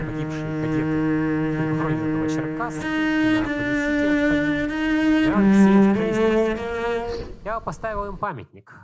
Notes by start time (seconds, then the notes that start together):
0.00 D#3
2.81 D#4
3.44 D4
4.69 D#4
5.34 G3
5.94 A3
6.56 A#3